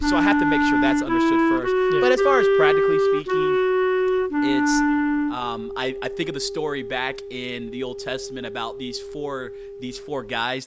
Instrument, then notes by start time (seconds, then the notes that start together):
clarinet
0.01 D4
1.06 E4
1.61 F#4
2.14 G4
3.26 F#4
4.29 D4
5.36 G4